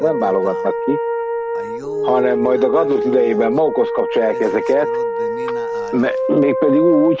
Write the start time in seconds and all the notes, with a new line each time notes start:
0.00 A#4
1.82 G#4
3.62 A#4
6.02 C5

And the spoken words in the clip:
nem válogatnak ki, hanem majd a gadlut idejében magukhoz kapcsolják ezeket, mégpedig úgy,